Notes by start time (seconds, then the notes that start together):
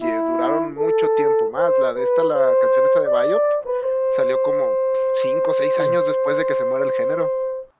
0.00 E4
0.76 A4
1.55 C5
1.94 B4
2.31 C5
3.05 D5
3.65 B4
3.82 C5